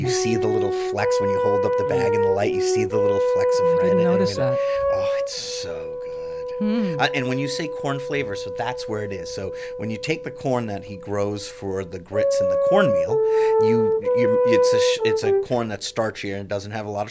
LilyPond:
\new Staff \with { instrumentName = "horn" } { \time 4/4 \tempo 4 = 124 fis'2 b'2 | ais'4 fis'4 b'2~ | b'4 cis''2 b'4~ | b'1~ |
b'1~ | b'1~ | b'4 cis''2 a'4~ | a'4 b'2 a'8 g'8 | }